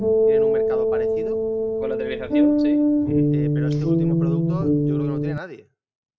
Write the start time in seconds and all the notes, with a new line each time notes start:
0.00 A3
2.29 D4
3.07 D3
3.83 E3
4.61 D3